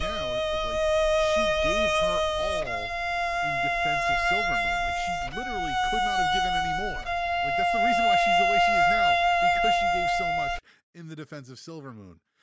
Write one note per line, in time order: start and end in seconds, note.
0.00 2.65 D#5
2.66 5.30 F5
5.31 7.05 F#5
7.05 10.58 F5